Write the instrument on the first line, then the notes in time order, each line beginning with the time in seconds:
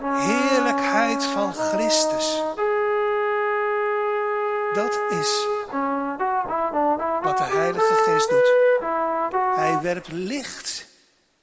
trombone
0.00 C#4
1.55 D#4
2.57 G#4
5.71 C#4
6.19 F#4
6.48 E4
6.72 D4
6.98 E4
7.22 F#4
7.49 G4
7.77 A4
8.28 B4
8.80 E4
9.32 F#4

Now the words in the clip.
heerlijkheid van Christus. Dat is wat de Heilige Geest doet. Hij werpt licht